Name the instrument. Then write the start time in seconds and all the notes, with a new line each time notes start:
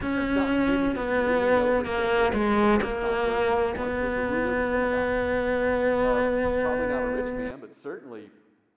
cello
0.01 C#4
0.95 B3
1.85 A#3
2.33 G#3
2.81 A#3
3.76 B3